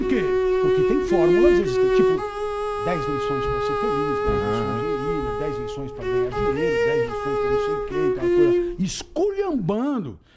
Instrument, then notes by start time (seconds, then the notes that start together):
viola
0.00 F#4
1.08 F4
1.64 F#4
2.17 G#4
6.01 F#4
6.31 G#4
6.56 A#4
7.08 G#4
7.90 F#4
8.20 F4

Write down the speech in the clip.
Por quê? Porque tem fórmulas existentes. Tipo, 10 lições para ser feliz, 10 Aham. lições de líder, 10 lições para ganhar dinheiro, 10 lições para não sei o que e tal coisa. Esculhambando,